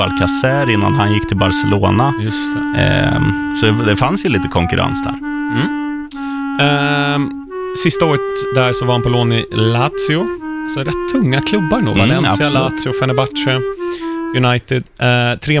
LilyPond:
\new Staff \with { instrumentName = "clarinet" } { \time 4/4 \tempo 4 = 133 cis'4 e'2 d'4 | e'4 d'2.~ | d'4. cis'8 b8 cis'4 d'8~ | d'4. cis'2~ cis'8~ |
cis'8 fis'4 g'2~ g'8~ | g'4 f'4 g'8 f'8 dis'4 | f'4 dis'2 d'4 | dis'8 g'8 gis'8 d'8 g'8 f'8 e'4 | }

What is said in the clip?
Alcacer innan han gick till Barcelona. Just det. Ehm, så det, det fanns ju lite konkurrens där. Mm. Ehm, sista året där så var han på lån i Lazio. Alltså rätt tunga klubbar nog. Mm, Valencia, absolut. Lazio, Fenerbahce, United. Eh, tre